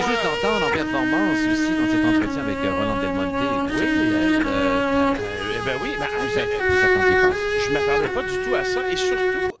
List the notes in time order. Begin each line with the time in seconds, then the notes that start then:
0.00 A#4
0.76 D#4
2.23 C#4
3.69 D#4
4.42 C#4
5.16 G#4
6.59 F#4
7.31 G#4
8.07 F#4